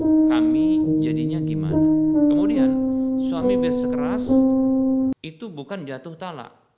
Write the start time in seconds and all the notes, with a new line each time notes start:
0.00 D#4
0.83 D#3
1.71 D#4
2.14 D4
2.54 C4
3.41 B3
4.27 C4